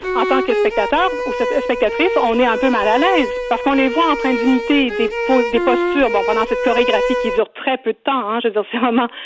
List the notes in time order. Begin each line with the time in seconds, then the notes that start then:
0.02 F#4
0.47 G#4
0.69 A#4
0.93 B4
1.85 A#4
2.32 B4
3.70 A#4
4.88 G#4
5.10 A#4
5.54 F4
6.03 A#4
6.46 B4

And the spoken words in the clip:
en tant que spectateur ou spe- spectatrice, on est un peu mal à l'aise, parce qu'on les voit en train d'imiter des, po- des postures, bon, pendant cette chorégraphie qui dure très peu de temps, hein, je veux dire, c'est vraiment